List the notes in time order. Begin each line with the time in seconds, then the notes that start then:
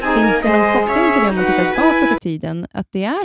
0.00 C4 D#4 G#4 G#5
0.22 A#3 A#4
0.41 G#3 G#4 C5 D#5
0.87 C#4 C#5 E5
1.28 D#4 F#4
1.35 B4 F#5
1.73 E4 G#5